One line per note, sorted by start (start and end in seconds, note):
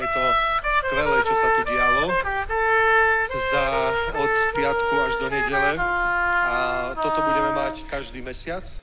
0.00 0.61 E5
0.63 0.83 D5
0.83 1.03 C5
1.04 1.24 A#4
1.24 1.65 A4
1.65 2.06 D5
2.07 2.24 C5
2.24 2.44 G4
2.48 3.29 A4
3.29 3.70 C5
3.71 4.12 A#4
4.13 4.53 A4
4.53 5.30 A#4
5.30 5.50 G#4
5.51 5.71 G4
5.76 6.95 F4
6.95 7.76 D#4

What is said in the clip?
je to skvelé, čo sa tu dialo za, od piatku až do nedele. A toto budeme mať každý mesiac,